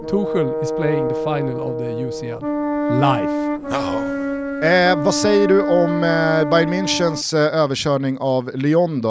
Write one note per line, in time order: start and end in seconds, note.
0.00 2.39 D#3
2.39 3.59 D4
3.62 4.82 C#4
4.83 7.22 D4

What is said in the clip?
Tuchel is playing the final of the UCL. Life. Jaha. Eh, vad säger du om eh, Bayern Münchens eh, överkörning av Lyon då?